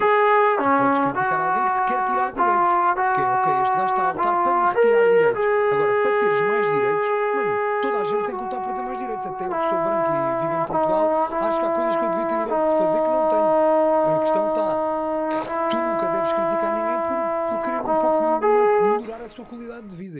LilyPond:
\new Staff \with { instrumentName = "trombone" } { \time 4/4 \tempo 4 = 101 gis'4 cis'4 fis'2 | f'4 fis'2 f'4 | ais'4 gis'2.~ | gis'2 fis'2 |
e'2 dis'4 e'4~ | e'4 dis'2.~ | dis'2 e'2~ | e'2 dis'4 gis'4 | }